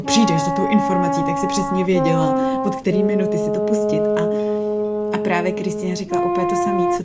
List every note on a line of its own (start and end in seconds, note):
0.00 1.87 C#4
1.89 2.82 C4
2.82 6.06 G#3
6.06 6.99 F4